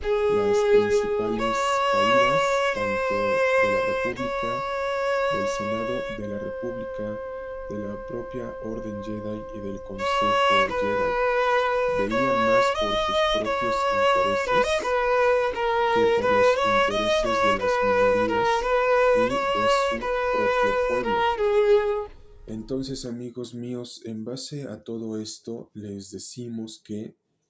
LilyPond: \new Staff \with { instrumentName = "violin" } { \time 4/4 \tempo 4 = 87 gis'2 cis''2 | c''2 cis''2~ | cis''4 c''2.~ | c''2~ c''8 cis''4 b'8~ |
b'4. cis''4 dis''4 cis''8~ | cis''4 b'16 dis''16 b'4 ais'4 b'8 | cis''8 dis''8 cis''8 b'4 ais'8 b'4 | cis''4 b'4. ais'8 gis'4 | }